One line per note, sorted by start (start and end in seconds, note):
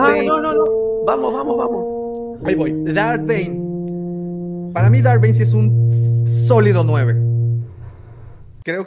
0.00 0.48 A#3
0.49 1.44 A3
1.44 2.39 A#3
2.41 3.33 D#3
3.33 4.76 F3
4.77 7.62 A#2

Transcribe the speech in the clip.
Bane. no, no, no. Vamos, vamos, vamos. Ahí voy. Darth Bane. Para mí, Bane sí es un sólido 9. Creo